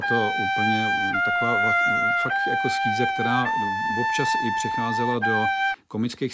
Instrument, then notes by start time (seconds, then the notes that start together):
trumpet
0.00 G5
1.13 F5
2.29 G5
3.45 A5
5.21 G5